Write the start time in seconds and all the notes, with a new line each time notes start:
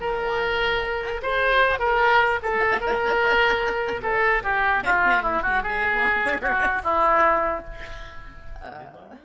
0.00 A#4
1.22 C5
1.79 A#4
2.42 A4
2.80 A#4
4.02 A4
4.43 G4
4.84 F4
5.22 E4
5.42 F#4
5.62 G#4
6.41 F#4
6.83 E4